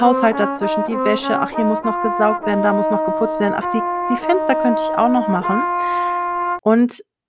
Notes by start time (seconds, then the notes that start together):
0.00 C4
0.31 C#4
0.60 D#4
0.91 C4
1.20 C#4
1.54 D#4
1.83 F4
2.41 D#4
3.61 F4
4.21 D#4
5.42 F4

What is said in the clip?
Haushalt dazwischen, die Wäsche, ach, hier muss noch gesaugt werden, da muss noch geputzt werden, ach, die die Fenster könnte ich auch noch machen. Und